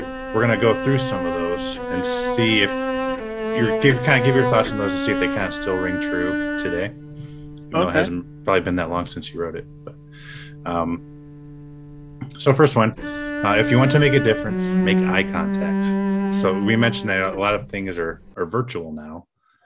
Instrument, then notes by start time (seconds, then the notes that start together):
cello
0.00 C4
1.76 B3
2.48 C4
3.18 A3
3.93 B3
4.68 C#4
5.42 D4
6.83 D3
13.01 D4
14.47 F#3
15.15 G3